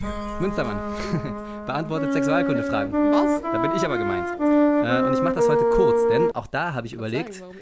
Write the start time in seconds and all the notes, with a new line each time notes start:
0.01 G#3
1.92 C#4
2.91 D4
3.42 E4
3.88 F4
4.38 D4
4.87 C4
5.36 A#3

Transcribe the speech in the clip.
Münstermann, beantwortet Sexualkunde-Fragen. Was? Da bin ich aber gemeint. Äh, und ich mache das heute kurz, denn auch da habe ich überlegt, Sagen, warum